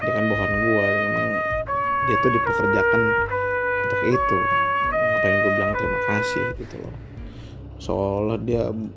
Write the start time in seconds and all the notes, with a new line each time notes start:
0.00 D#5
1.67 C#5
2.45 A#4
3.30 B4
4.11 C#5
4.91 D#5
5.73 B4